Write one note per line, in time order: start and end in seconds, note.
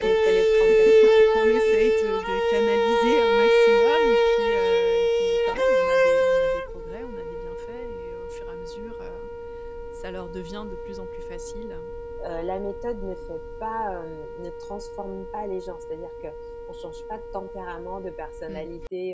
0.01 2.22 A4
2.22 5.56 A#4
5.56 6.66 C5
6.66 18.87 A#4